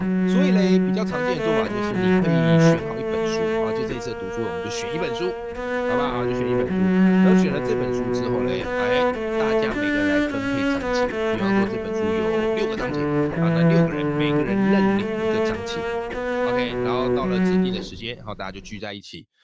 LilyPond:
\new Staff \with { instrumentName = "cello" } { \time 4/4 \tempo 4 = 108 fis2 b8 a8 gis8 fis8 | e4 a2 ais4~ | ais2 b4 b,4 | fis4. b,2 b8~ |
b8 a4 d'4 cis'4 b8 | a8 g8 a2 b16 d8. | e4 d4 g4 a4 | ais4 b4 b,4 fis4 | }